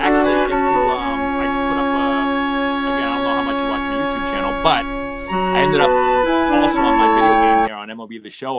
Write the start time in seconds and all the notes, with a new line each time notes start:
0.00 D4 F#4 A4 F#5
0.23 B4 G#5
0.47 C#4 C#5 A5
0.72 B3
0.95 C#4 F4 G#5
5.26 F#3 F#4 A#5
5.77 B3 B4 A5
6.21 E4 G#5
6.48 D4
6.72 C#4 C#5 A5
6.98 A3
7.20 G5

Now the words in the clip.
Actually, if you, um, I just put up a. Again, I don't know how much you watch my YouTube channel, but I ended up also on my video game here on MLB The Show.